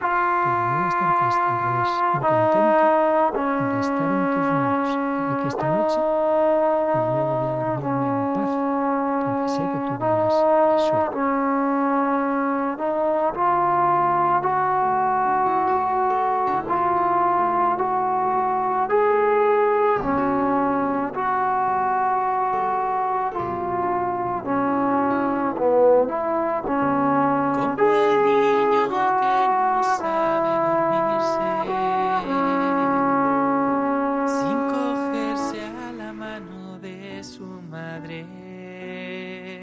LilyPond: \new Staff \with { instrumentName = "trombone" } { \time 4/4 \tempo 4 = 54 f'2 dis'4 cis'4~ | cis'4 dis'2 cis'4~ | cis'4 dis'4 cis'4. dis'8 | f'4 fis'2 f'4 |
fis'4 gis'4 cis'4 fis'4~ | fis'4 f'4 cis'4 b8 e'8 | cis'4 gis'4 fis'4 e'4~ | e'8 fis'8 cis'2. | }